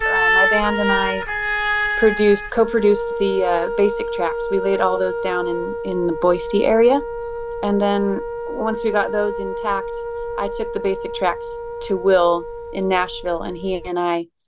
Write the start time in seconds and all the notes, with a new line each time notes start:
0.00 A4
0.62 A#4
1.26 G#4
2.52 A#4